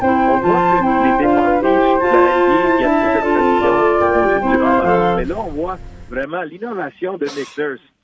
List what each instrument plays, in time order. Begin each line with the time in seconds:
0.00 tuba C4, clarinet E4, flute C5 G5
0.40 tuba F3, clarinet F4, flute A5
0.79 tuba C4, clarinet E4, flute G5
1.20 tuba D4, clarinet F4, flute F5
1.43 flute B4
1.60 tuba E4, clarinet G4, flute C5 G5
1.99 clarinet F4, tuba F4, flute A5
2.62 tuba E4
2.81 tuba D4, clarinet E4, flute E5
3.03 tuba C#4
3.21 tuba D4, clarinet F4, flute A4
3.39 tuba C4
3.60 tuba A#3, flute D5
3.78 tuba A3
3.99 tuba A#3, flute G5
4.23 tuba G3
4.41 tuba C4, clarinet E4, flute C5
4.63 flute F5
4.82 tuba F3, clarinet A4